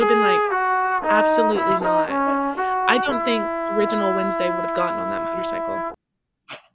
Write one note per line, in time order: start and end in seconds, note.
0.00 0.50 G#4
0.50 1.02 F#4
1.03 1.55 D#4
1.55 1.81 E4
1.83 2.08 D#4
2.08 2.57 C#4
2.57 3.08 F#4
3.10 5.94 E4